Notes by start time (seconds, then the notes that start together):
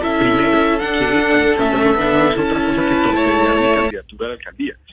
0.00 C#4 E4 A4 E5
0.79 D4 F#5
1.57 A3 C#4 E5
1.94 B3 D4
2.33 C#4 E4 A5
2.76 B4
3.14 A3 C#5